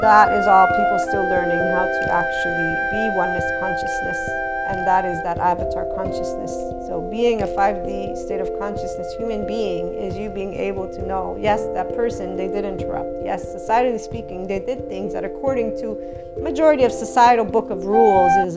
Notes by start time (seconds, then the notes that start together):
0.00 F5
1.06 G5
5.26 F5
17.91 G5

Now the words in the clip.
that is all people still learning how to actually be oneness consciousness and that is that avatar consciousness. So being a 5d state of consciousness human being is you being able to know yes that person they did interrupt. Yes societally speaking they did things that according to majority of societal book of rules is